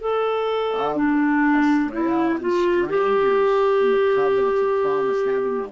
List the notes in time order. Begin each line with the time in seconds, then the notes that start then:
0.00 A4
0.95 D4
1.91 E4
2.40 F4
2.88 G4